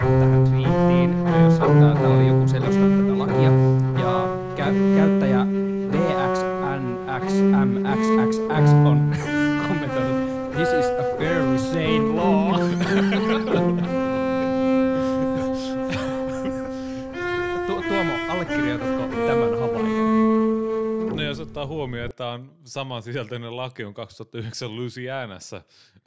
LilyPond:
\new Staff \with { instrumentName = "double bass" } { \time 4/4 \tempo 4 = 91 c4 f4 e8 d8 c4 | g4 c4 fis4 g4~ | g4 fis2 g4 | a4 d4 d'4 c'4 |
b4 c'4 a8 g8 f8 g8 | a8 f8 c'2.~ | c'2 f'4 e'4 | d'8 c'8 ais4 a2 | }